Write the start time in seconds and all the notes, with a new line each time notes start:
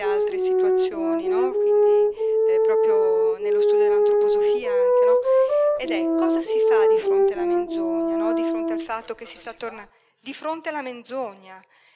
0.00 G#4
0.30 F#4
0.91 E4
1.22 F#4
1.50 G#4
2.17 A4
3.38 G#4
4.62 B4
5.23 C5
5.48 D5
5.83 E4
6.45 A4
7.03 G4
7.35 F4
7.66 E4